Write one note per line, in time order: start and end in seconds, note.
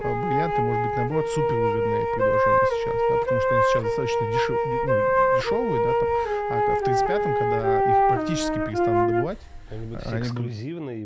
0.00 1.09 G#4
1.10 2.19 A#4
2.19 2.70 C5
2.70 3.24 A#4
3.26 3.81 C5
3.83 4.87 A#4
4.87 5.41 C5
5.44 6.25 A#4
6.25 6.80 G#4
6.81 7.05 G4
7.05 7.60 G#4
7.62 8.15 G4
8.15 8.70 D#4
8.73 9.27 F4